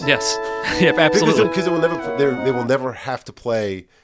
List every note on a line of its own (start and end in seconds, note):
0.00 0.67 C#4
0.00 0.68 E4
0.00 0.67 A4
0.00 1.36 A5
0.67 1.32 B3
0.67 1.34 D#4
0.67 2.02 B4
1.32 2.33 E4
1.32 2.02 E4
1.32 1.99 G#5
1.99 2.36 A#3
1.99 2.35 C#5
1.99 2.66 F#5
2.35 2.67 C4
2.35 2.67 D#4
2.35 2.67 D#5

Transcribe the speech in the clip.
Yes, yep, absolutely. because it will never they will never have to play